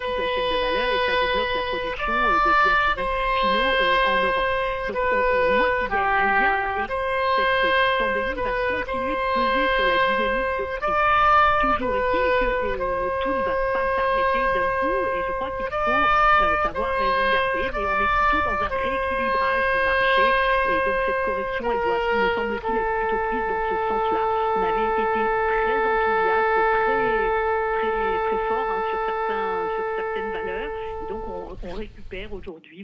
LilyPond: \new Staff \with { instrumentName = "oboe" } { \time 4/4 \tempo 4 = 61 b'2 d''4 c''4~ | c''4 b'4 g'4 c''4~ | c''8 b'8 c''2 d''4 | b'4 c''2. |
d''4 c''4 d''4 c''4~ | c''2 ais'4 a'4~ | a'1~ | a'1 | }